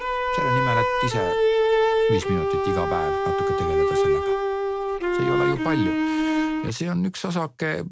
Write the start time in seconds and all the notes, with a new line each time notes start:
0.00 B4
1.10 A4
2.23 G4
5.01 F4
5.56 D#4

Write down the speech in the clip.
selle nimel, et ise viis minutit iga päev natuke tegeleda sellega. see ei ole ju palju ja see on üks osake,